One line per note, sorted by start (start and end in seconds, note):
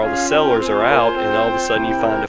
0.00 0.56 C#4
0.00 1.71 F4
0.00 0.29 G#4
0.00 0.28 F5
0.29 0.60 A#4
0.29 0.57 G5
0.56 0.84 C4
0.56 1.97 C5
0.63 1.15 G#5
0.88 1.14 A#3
1.14 1.70 C4
1.14 2.26 G5
1.71 2.26 C3
1.71 2.26 E4
1.97 2.25 A#4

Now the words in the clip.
all the sellers are out, and all of a sudden you find a